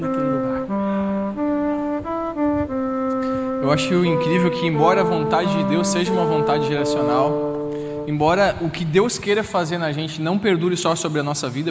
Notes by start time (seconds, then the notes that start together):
0.00 C4
0.67 G3
1.34 D4
2.03 E4
2.35 D4
2.67 C4
4.02 B3
4.72 A3
5.41 G3
6.04 A3
6.74 D3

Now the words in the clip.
naquele lugar. Eu acho incrível que, embora a vontade de Deus seja uma vontade geracional, embora o que Deus queira fazer na gente não perdure só sobre a nossa vida,